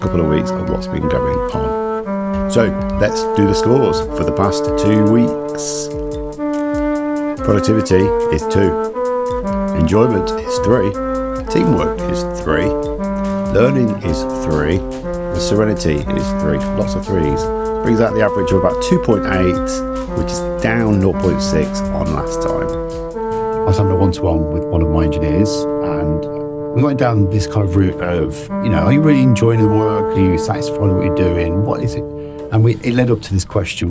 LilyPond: \new Staff \with { instrumentName = "bassoon" } { \time 4/4 \tempo 4 = 59 fis4 b8 a8 g4 a4 | d2~ d16 d'4 c'8 ais16~ | ais16 a8 b8 g8 a8 b8 c'8 a8 f16~ | f16 d8 g4 c4 f4 g16~ |
g8. a4 b4 c'4 f16~ | f8. g4 e4 a4 d16~ | d1 | g4 a4 d2 | }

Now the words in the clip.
couple of weeks of what's been going on. So let's do the scores for the past two weeks. Productivity is two, enjoyment is three, teamwork is three, learning is three, and serenity is three. Lots of threes brings out the average of about 2.8, which is down 0.6 on last time. I was having a one to one with one of my engineers, and we went down this kind of route of, you know, are you really enjoying the work? Are you satisfied with what you're doing? What is it? And we, it led up to this question